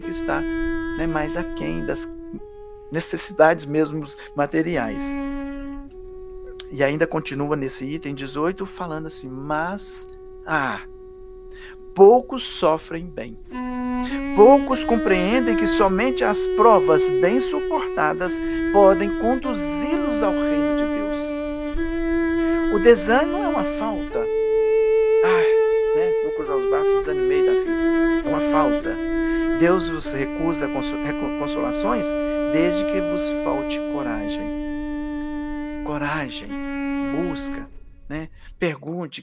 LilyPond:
\new Staff \with { instrumentName = "viola" } { \time 4/4 \tempo 4 = 51 e'2 gis'2 | cis'4 fis'2.~ | fis'2.~ fis'8 b8 | cis'8 dis'8 e'8 fis'2 e'8~ |
e'8 d'2 e'4 d'8~ | d'8 a'2 g'8 fis'8 e'8 | d'8 e'4 d'2~ d'8~ | d'2. cis'4 | }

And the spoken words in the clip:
que está né, mais aquém das necessidades mesmo materiais. E ainda continua nesse item 18 falando assim: mas, ah, poucos sofrem bem. Poucos compreendem que somente as provas bem suportadas podem conduzi-los ao reino de Deus. O desânimo é uma falta. Ah, né? Vou cruzar os braços, desanimei da vida. É uma falta. Deus vos recusa consolações desde que vos falte coragem. Coragem, busca, né? Pergunte,